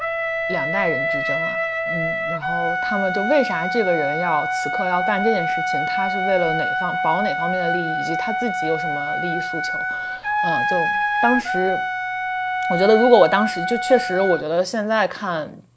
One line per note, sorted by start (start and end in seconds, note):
0.00 2.40 E5
2.41 10.21 F#5
10.22 11.42 G#5
11.44 14.42 F#5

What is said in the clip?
两代人之争啊。嗯，然后他们就为啥这个人要此刻要干这件事情？他是为了哪方保哪方面的利益，以及他自己有什么利益诉求？嗯，就当时，我觉得如果我当时就确实，我觉得现在看